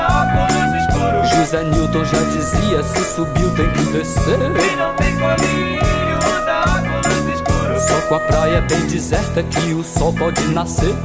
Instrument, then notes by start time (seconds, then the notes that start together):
flute
0.00 F#5
0.98 F5
1.46 D#5
3.84 C#5
5.74 D#5
6.72 C#5
7.65 D#5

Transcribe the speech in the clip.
José Newton já dizia: se subiu tem que descer. Quem não tem colírio usa óculos escuros. Só com a praia bem deserta que o sol pode nascer.